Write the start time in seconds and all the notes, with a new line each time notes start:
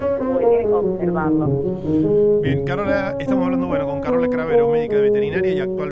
0.00 C#4
0.19 C4
0.42 A#3
0.62 G#3
0.81 F#3
1.00 F3
1.20 D#3
1.44 C#3
1.63 F#3
1.84 D#3
2.02 G#3
2.45 C#3
2.85 C#4
3.26 C4
3.69 C#4
4.06 B3
4.49 A#3
4.88 G#3
5.33 F#3